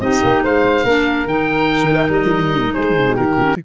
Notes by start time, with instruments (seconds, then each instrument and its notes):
0.00 tuba C4, clarinet D#4, flute G4, oboe D#5
0.23 tuba A#3
0.43 tuba G#3, flute C5, oboe F5
0.84 tuba A#3, clarinet D4, flute A#4
1.25 tuba D#3, clarinet D#4, oboe G5
2.09 tuba G3, oboe D#5
2.73 tuba G#3, flute G#4, oboe C5
3.14 tuba D#3, flute G4, oboe A#4
3.38 clarinet C#4